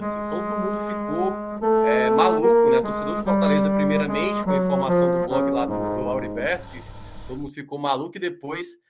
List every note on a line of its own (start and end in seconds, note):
0.00 1.60 G#3
1.60 2.40 A3
2.40 2.81 A#3
2.82 3.23 G#3
3.25 4.06 G3
4.07 4.45 G#3
4.45 4.85 F#3
4.86 5.27 F3
5.28 5.66 C#3
5.66 6.48 G#2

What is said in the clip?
Assim, todo mundo ficou é, maluco, né? Torcedor do Fortaleza, primeiramente, com a informação do blog lá do, do Lauriberto, que todo mundo ficou maluco, e depois